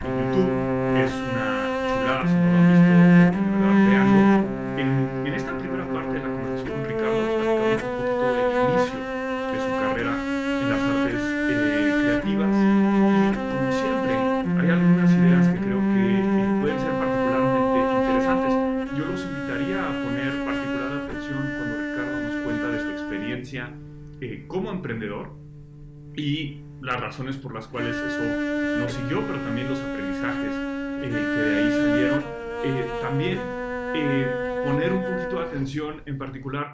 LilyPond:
\new Staff \with { instrumentName = "cello" } { \time 4/4 \tempo 4 = 54 c4 c'4 f4 g4 | c2 a4 b4 | c'4 cis'4 d'4 g4 | c'4 f4 g4 c'4~ |
c'4 cis'2 d'4~ | d'4 d2.~ | d4 d'4 cis'2 | d'4 ais4 b2 | }